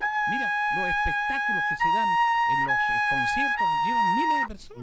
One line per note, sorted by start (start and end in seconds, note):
0.00 1.79 G#5
1.79 2.67 A#5
2.67 3.57 G#5
3.57 4.47 A#5